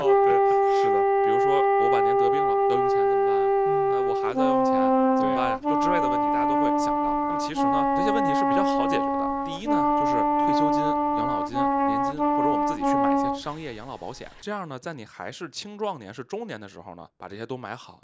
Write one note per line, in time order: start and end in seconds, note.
0.00 4.31 G4
4.31 5.59 C4
5.59 7.50 D4
7.50 9.58 C#4
9.62 11.49 D4
11.49 12.13 C#4
12.13 12.76 D4
12.76 13.40 C#4